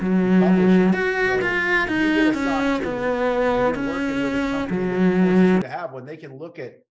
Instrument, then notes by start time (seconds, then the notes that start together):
cello
0.00 F#3
0.92 F#4
1.41 F4
1.87 D#4
2.34 C#4
2.84 B3
3.74 C#4
4.69 F#3